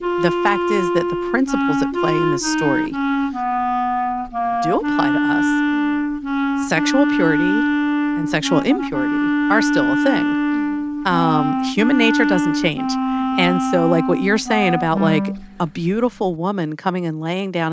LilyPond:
\new Staff \with { instrumentName = "clarinet" } { \time 4/4 \tempo 4 = 125 f'2. cis'4 | f'4 dis'4 cis'4 b4~ | b4 ais4 d'2~ | d'4 cis'4 d'2~ |
d'4. cis'8 b16 cis'16 d'4.~ | d'2. c'4~ | c'8 d'2 c'4.~ | c'2 b4 g4 | }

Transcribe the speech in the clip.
the fact is that the principles at play in this story do apply to us. Mhm. Sexual purity and sexual impurity are still a thing. Mhm. Um, human nature doesn't change. Mhm. And so, like what you're saying about like a beautiful woman coming and laying down